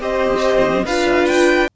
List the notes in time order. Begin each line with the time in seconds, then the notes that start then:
0.00 C4 G4 C5 D#5
0.84 D4 F4 B4 F5
1.27 G5